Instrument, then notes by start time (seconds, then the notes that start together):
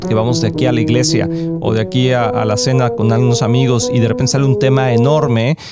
tuba
0.01 F#3
0.26 E3
0.54 D#3
1.07 E3
1.64 F#3
2.18 B3
2.71 A#3
2.99 G#3
3.26 A#3
3.79 B3
4.34 G#3
4.87 A#3